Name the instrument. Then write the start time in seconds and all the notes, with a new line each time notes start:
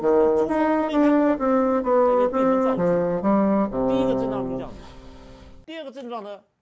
bassoon
0.00 D#3
0.47 D#4
0.91 D4
1.38 C4
1.83 B3
2.32 C4
2.76 F3
3.21 G3
3.70 C3